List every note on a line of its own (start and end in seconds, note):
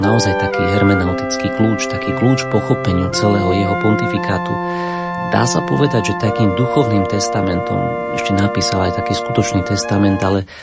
0.00 1.02 G3
0.00 0.52 D4
0.00 1.03 B4
0.00 0.51 G5
0.51 3.11 G4
0.51 1.03 F5
1.02 2.06 C4
1.02 6.20 C5
1.02 3.11 E5
2.06 3.10 C3
3.10 6.21 F3
3.10 10.35 F4
3.10 4.15 F5
4.15 6.22 A5
6.20 10.35 A#3
6.20 10.33 D5
6.26 9.82 F5
9.82 10.34 G#5